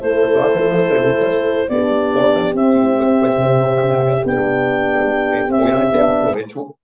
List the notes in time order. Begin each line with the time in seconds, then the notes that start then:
0.00 A3 E4 A4 C5
1.68 B3 D4 G4 D5
2.53 C4 E5
3.37 C3
4.24 B3 D4 G5
5.48 C4 E5
5.92 B3 D4